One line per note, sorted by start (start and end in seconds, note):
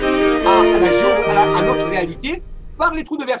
0.00 0.21 C4
0.00 0.42 D#4
0.00 0.41 G4
0.00 0.82 D#5
0.22 0.40 A#3
0.40 0.80 A3
0.40 1.02 F4
0.40 0.62 C5
0.64 0.73 A#4
0.73 0.81 G#4
0.81 1.26 A#3
0.81 2.03 A#4
0.81 1.21 D5
1.02 1.12 G4
1.13 1.22 G#4
1.21 2.08 D#3
1.21 2.04 G4
1.21 2.03 D#5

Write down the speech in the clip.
à, la géo, à, notre réalité par les trous de verre.